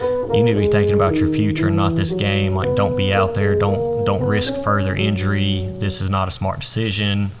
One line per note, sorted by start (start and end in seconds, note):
0.00 0.26 B3
0.29 0.55 A#3
0.55 1.06 G#3
1.06 1.55 D#3
1.55 2.08 E3
2.08 2.61 F#3
2.61 3.13 B3
3.14 3.38 A#3
3.38 3.65 G#3
3.67 4.19 A#3
4.19 4.45 B3
4.45 4.96 C#4
4.96 6.00 F#3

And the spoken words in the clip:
you need to be thinking about your future and not this game. Like don't be out there. Don't don't risk further injury. This is not a smart decision.